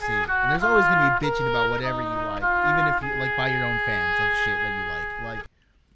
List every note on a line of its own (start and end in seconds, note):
0.00 0.27 G#4
0.27 0.58 F#4
0.60 1.20 F4
1.22 1.82 A#4
1.82 2.40 D#4
2.40 3.01 F4
3.01 5.44 G#4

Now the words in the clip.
see, and there's always going to be bitching about whatever you like, even if you like by your own fans of shit that you like. Like